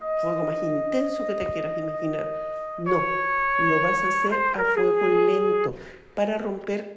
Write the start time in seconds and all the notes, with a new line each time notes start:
0.00 D#5
2.86 C#5
4.31 C5
4.57 A#4
4.76 G#4